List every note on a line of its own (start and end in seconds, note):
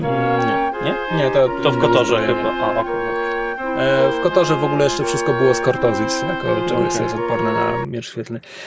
0.00 0.71 A#3
0.00 0.71 C#4
0.00 0.72 C#5
0.00 0.36 F5
0.36 0.72 G5
0.71 1.07 F4
0.71 1.07 G#4
0.71 1.43 C5
0.71 1.43 G#5
1.07 1.43 D#4
1.07 1.42 G4
1.42 2.13 C#4
1.42 3.57 F4
1.42 2.15 A#4
1.42 2.15 A#5
2.13 2.85 C4
2.13 2.84 C5
2.13 2.82 G#5
2.82 3.56 A#3
2.82 3.56 C#5
2.82 4.25 G5
3.56 3.92 C4
3.56 4.99 C5
3.62 4.29 E4
3.96 4.27 A#3
4.27 4.98 G#3
4.27 5.71 F4
4.27 4.99 G#5
4.99 5.71 A#3
4.99 5.72 C#5
4.99 6.42 G5
5.71 6.42 C4
5.71 6.43 E4
5.71 7.15 C5
6.43 7.15 F3
6.43 7.85 F4
6.43 7.16 G#5
7.15 7.85 A#3
7.15 7.85 C#5
7.15 7.85 A#5